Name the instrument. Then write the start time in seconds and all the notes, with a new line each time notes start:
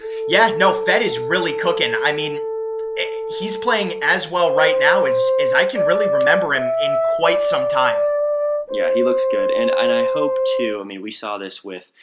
horn
0.00 A4
4.36 C5
5.75 D5
6.52 E5
7.23 D5
8.68 C5